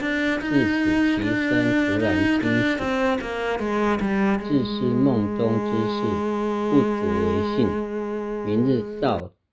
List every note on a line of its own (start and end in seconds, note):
0.00 0.40 D4
0.41 1.21 D#4
1.22 2.00 D4
2.00 2.40 D#4
2.43 2.78 D4
2.78 3.18 C4
3.21 3.59 A#3
3.59 3.99 G#3
4.00 4.39 G3
4.39 9.19 G#3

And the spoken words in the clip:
自此，其身突然惊醒，自思梦中之事不足为信。明日到